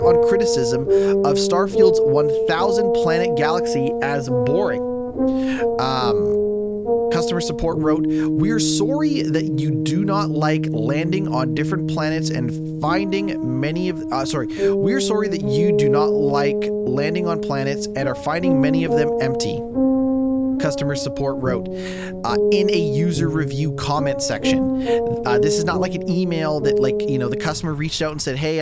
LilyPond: \new Staff \with { instrumentName = "tuba" } { \time 4/4 \tempo 4 = 70 ais4 g4 a4 ais4~ | ais4 b4 c'8 ais8 gis4 | ais4 dis2.~ | dis2. dis'4~ |
dis'4 g4 gis2~ | gis4 cis'8 c'8 ais4 c'4 | cis'4 fis4 gis4 cis4 | cis'8 c'8 ais8 gis8 fis4 gis4 | }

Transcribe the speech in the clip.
on criticism of Starfield's 1000 planet galaxy as boring. Um, customer support wrote, We're sorry that you do not like landing on different planets and finding many of, uh, sorry, we're sorry that you do not like landing on planets and are finding many of them empty customer support wrote uh, in a user review comment section. Uh, this is not like an email that like you know the customer reached out and said, "Hey,